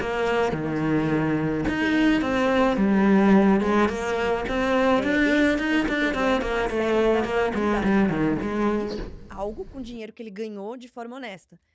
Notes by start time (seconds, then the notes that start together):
0.00 A#3
0.52 D#3
1.68 D#4
2.21 C4
2.76 G3
3.60 G#3
3.88 A#3
4.48 C4
5.03 D4
5.58 D#4
5.88 D4
6.14 C4
6.41 A#3
6.69 A3
7.24 A#3
7.54 G#3
7.83 G3
8.09 D#3
8.41 G#3